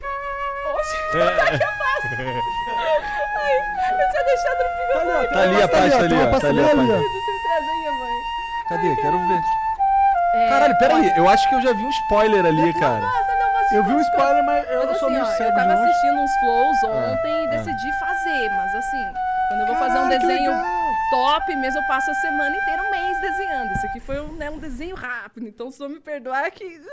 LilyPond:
\new Staff \with { instrumentName = "flute" } { \time 4/4 \tempo 4 = 80 cis''4 dis''4 gis''4 ais''4 | gis''4 fis''8 f''2~ f''8~ | f''8 ais''2. a''8~ | a''4 g''8 f''4 g''4 a''8~ |
a''4. g''4 f''4 e''8~ | e''8 f''4 g''4 e''4 g''8~ | g''4. fis''2 a''8~ | a''8 g''2.~ g''8 | }